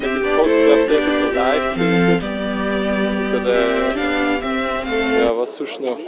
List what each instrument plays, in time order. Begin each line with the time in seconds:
0.00 cello C4, viola C4, violin G4 E5
0.21 cello B3, viola D4, violin D5
0.42 cello A3, viola E4, violin A4 C5
0.86 cello B3, viola D4, violin G4 D5
1.31 viola C4, cello C4, violin E5
1.75 cello F3, violin A4 F5
2.20 cello G3, viola B3, violin G4 D5
3.52 cello C4, viola C4, violin E5
3.94 cello B3, viola D4, violin F5
4.41 viola C4, cello C4, violin E5
4.84 cello A3, violin A4 F5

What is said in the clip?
Wir posten, glaube ich, sehr viel so Live-Bilder oder äh, ja, was sonst noch?